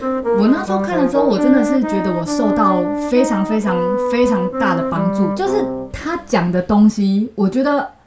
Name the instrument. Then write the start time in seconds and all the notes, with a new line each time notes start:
bassoon
0.00 C4
0.23 A#3
0.43 G#3
0.66 G3
0.90 F3
1.12 D#3
1.35 D4
1.81 D#4
2.25 D4
3.14 D#4
3.63 B3
4.51 C4
4.94 G3
5.43 C3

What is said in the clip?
我那时候看了之后，我真的是觉得我受到非常非常非常大的帮助。就是他讲的东西，我觉得